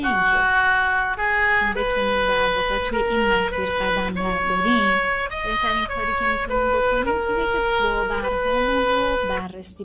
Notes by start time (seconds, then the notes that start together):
0.02 F#4
1.17 G#4
1.75 B4
2.92 A#4
3.51 B4
4.15 C#5
5.29 D#5
5.88 C#5
6.49 B4
7.05 A#4
8.22 B4